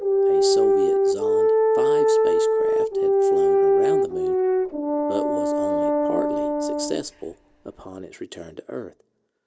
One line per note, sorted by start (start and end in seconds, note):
0.00 1.18 G4
1.18 2.91 A4
2.91 4.09 G4
4.10 4.68 F#4
4.72 7.07 D4